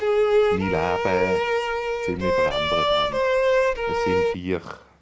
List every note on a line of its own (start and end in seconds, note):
0.00 0.60 G#4
0.60 2.16 A#4
2.20 2.51 C5
2.51 3.12 D5
3.12 3.74 C5
3.75 4.34 A#4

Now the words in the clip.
mein Leben ziemlich verändert haben. Es sind vier